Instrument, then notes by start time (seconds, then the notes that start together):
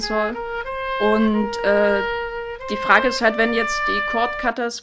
oboe
0.00 G#4
0.33 A#4
0.64 C5
1.33 A#4
2.59 C5
3.21 D5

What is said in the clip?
soll. Und äh, die Frage ist halt, wenn jetzt die Cord-Cutters